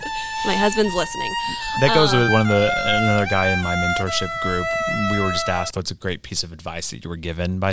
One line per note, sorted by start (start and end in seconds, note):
0.00 0.81 A5
0.83 1.61 A#5
1.61 2.01 A5
2.07 2.44 G5
2.44 3.25 F5
3.25 3.62 G5
3.62 4.03 F5
4.07 5.69 E5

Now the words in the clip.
my husband's listening. That goes um, with one of the another guy in my mentorship group. We were just asked what's a great piece of advice that you were given by